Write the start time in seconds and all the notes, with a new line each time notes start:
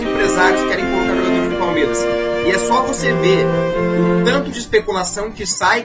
0.00 C4 D#4 G4 D#5
0.76 A3 C4 F4 F5
1.12 D#5
1.49 A#3 D5
2.97 E3 G4 C5
3.73 F3 A3 F4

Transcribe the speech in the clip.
empresários querem colocar jogadores do Palmeiras, e é só você ver o tanto de especulação que sai